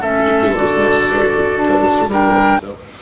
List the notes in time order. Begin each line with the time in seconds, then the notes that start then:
0.00 A3 C#4 A4 E5
0.54 D3 F#4 D5
1.55 D4 A5
2.07 G3 D4 A#4 G5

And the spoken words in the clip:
did you feel it was necessary to tell the story you wanted to tell?